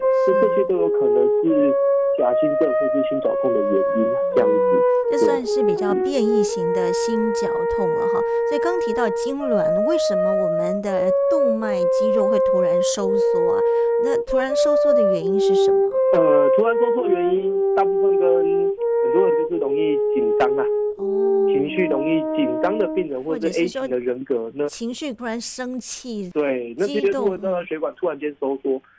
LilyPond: \new Staff \with { instrumentName = "horn" } { \time 4/4 \tempo 4 = 83 c''4 gis'4 cis''4 dis''4~ | dis''8 cis''4. b'4 ais'8 gis'8 | fis'8 gis'8 ais'2.~ | ais'4 dis''2 cis''4 |
c''2 ais'4.~ ais'16 c''16 | d''4 g'4 c''4 ais'8 f'8 | g'2 ais'4 gis'4~ | gis'4 g'4 dis'2 | }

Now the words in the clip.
所以这些都有可能是夹心症或是心绞痛的原因。这样子，哦，这算是比较变异型的心绞痛了哈。所以刚提到痉挛，为什么我们的动脉肌肉会突然收缩啊？那突然收缩的原因是什么？呃，突然收缩的原因，大部分跟很多人就是容易紧张啊。哦，情绪容易紧张的病人，或者是 A 型的人格，那情绪突然生气，对，那这些都会让血管突然间收缩。